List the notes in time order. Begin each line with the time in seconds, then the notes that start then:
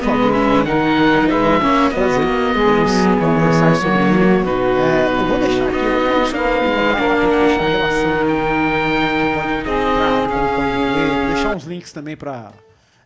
0.00 G#3 B3 B4 D#5
0.32 C#4 E5
0.64 D#3 D#4 A#4 F#5
1.29 G#3 B4 E5
1.60 A#3 C#4 C#5
1.90 B3 F#4 D#5
1.96 B3
2.23 A#3
2.54 G#3 G#4
2.85 F#3
3.19 E3 C#5
3.78 F#3 A#3 F#4
4.43 B2 D#4 B4
5.72 B3 D#5
6.30 A#3 F5
6.36 B4
6.66 G#3
6.96 A#3 D4 A#4
7.30 F#5
7.59 D#3 D#4
8.28 G5
9.64 C4 G#4 D#5
10.29 C#4 F5